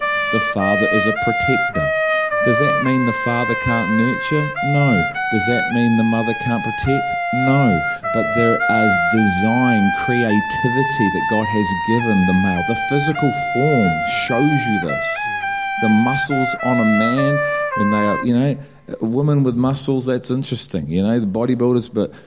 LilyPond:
\new Staff \with { instrumentName = "trumpet" } { \time 4/4 \tempo 4 = 105 d''4 dis''4 f''4 dis''4 | d''4 c''2. | f''4 fis''4 gis''2 | f''2 e''4 f''4 |
g''2 a''2 | ais''4 gis''4 g''4 f''4~ | f''4 g''4 e''8 gis''8 g''4~ | g''8 f''8 e''4 d''4 c''4 | }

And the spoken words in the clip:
the father is a protector. Does that mean the father can't nurture? No. Does that mean the mother can't protect? No. But there is design, creativity that God has given the male. The physical form shows you this. The muscles on a man, when they are, you know, a woman with muscles, that's interesting, you know, the bodybuilders, but